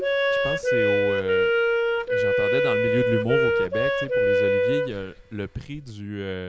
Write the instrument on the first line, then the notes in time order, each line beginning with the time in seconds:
clarinet
0.00 C#5
0.63 B4
1.24 A#4
2.07 B4
3.26 A#4
3.71 C#5
4.09 B4